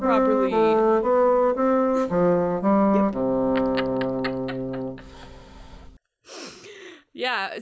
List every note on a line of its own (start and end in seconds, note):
0.00 0.50 C4
0.50 1.02 A3
1.02 1.55 B3
1.55 2.08 C4
2.09 2.61 F3
2.61 3.12 G3
3.12 4.96 C3